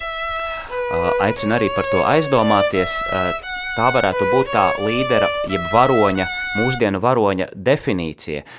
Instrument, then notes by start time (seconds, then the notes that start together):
violin
0.00 E5
0.69 B4
1.36 C#5
2.38 D5
2.72 E5
3.42 F#5
4.11 B4
4.45 C#5
4.78 D5
5.49 E5
6.15 F#5